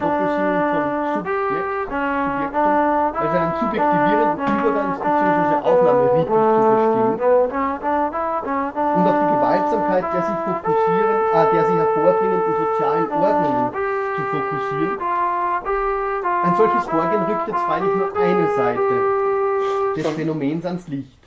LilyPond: \new Staff \with { instrumentName = "trombone" } { \time 4/4 \tempo 4 = 96 d'2 g'4 cis'4 | d'4 e'4 d'4 cis'4 | d'4 b4 a4. b8 | cis'8 d'8 e'8 cis'8 d'2 |
e'4 a'2.~ | a'4 d'4 g'2 | f'4 g'4 f'4 e'4 | f'8 g'8 gis'4 g'2 | }